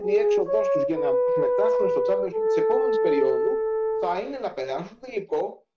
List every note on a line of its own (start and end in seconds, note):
0.00 0.45 G#4
0.45 0.92 C#5
0.92 2.31 B4
2.31 4.19 A4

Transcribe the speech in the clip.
διέξοδός τους για να συμμετάσχουν στο Champions League της επόμενης περίοδου θα είναι να περάσουν τελικό